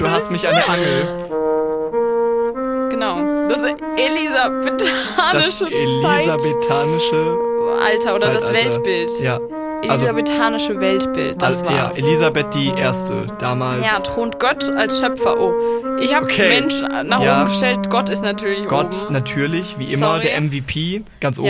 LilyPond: \new Staff \with { instrumentName = "bassoon" } { \time 4/4 \tempo 4 = 95 gis4 f4 dis4 ais4 | c'4 d'4 dis'4 c'4 | gis4 ais2.~ | ais2. dis'4 |
d'4 c'4 f4 ais8 gis8 | fis4 gis4 cis4 cis'8 c'8 | ais4 c'4 cis'4 g4~ | g4 gis2. | }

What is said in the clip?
Du hast mich an der Angel. Genau. Das Das elisabethanische Zeit. elisabethanische Alter oder das Zeitalter. Weltbild. Ja. Also, Elisabethanische Weltbild, das al- ja. Elisabeth die Erste, damals. Ja, thront Gott als Schöpfer. Oh, ich habe Okay. Mensch nach Ja. oben gestellt. Gott ist natürlich Gott, oben. natürlich, wie immer, Sorry. der MVP, ganz oben.